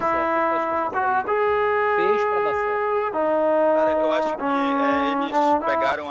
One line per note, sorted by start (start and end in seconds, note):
0.00 0.92 E4
0.93 1.25 F#4
1.27 3.13 G#4
3.13 4.38 D#4
4.39 5.30 C#4
5.30 5.61 D4
5.61 5.92 E4